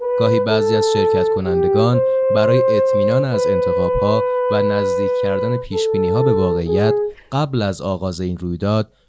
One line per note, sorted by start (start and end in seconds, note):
0.00 0.47 B4
0.47 1.42 A4
1.43 1.91 G4
1.91 3.30 C5
3.30 5.68 B4
5.71 6.65 A4
6.65 7.13 G#4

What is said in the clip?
گاهی بعضی از شرکت کنندگان برای اطمینان از انتخاب ها و نزدیک کردن پیش ها به واقعیت قبل از آغاز این رویداد